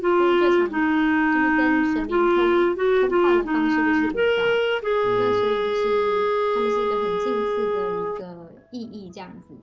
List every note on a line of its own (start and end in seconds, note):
0.00 0.68 F4
0.69 2.06 D#4
2.09 2.76 F4
2.76 3.09 F#4
3.09 3.43 F4
3.43 4.11 D#4
4.13 4.82 A#4
4.82 8.21 G#4